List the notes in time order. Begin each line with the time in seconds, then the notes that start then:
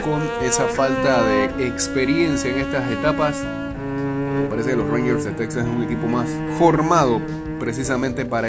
0.00 A#3
0.77 C4
1.50 C#4
3.75 C#3
4.52 D3
5.26 D#3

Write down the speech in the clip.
con esa falta de experiencia en estas etapas. Me parece que los Rangers de Texas es un equipo más formado precisamente para